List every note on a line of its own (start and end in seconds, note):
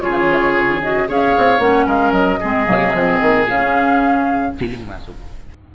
0.00 1.07 C#3
0.00 0.80 F4
0.00 1.08 G#4
0.00 0.80 C#5
0.82 1.07 F#4
0.82 1.09 D#5
1.07 1.35 C#4
1.07 1.59 G#4
1.07 1.86 C#5
1.07 1.61 F5
1.36 1.59 C4
1.59 1.85 A#3
1.59 2.38 C#4
1.59 1.87 F#5
1.86 2.11 G#3
1.86 2.39 A#4
1.86 2.11 F5
2.11 2.38 F#3
2.11 3.44 D#5
2.39 2.67 G#3
2.39 2.65 C4
2.39 4.52 G#4
2.65 2.93 F#3
2.65 2.91 A#3
2.93 3.19 F3
2.93 3.47 C4
3.21 3.47 D#3
3.48 4.54 C#3
3.48 4.54 C#4
3.48 4.54 F5